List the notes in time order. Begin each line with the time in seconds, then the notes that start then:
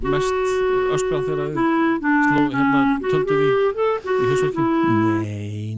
0.02 F#4
1.52 E4
2.00 D4
2.49 C#4
3.00 F#4
3.24 G4
3.74 A4
4.03 F#4
4.52 E4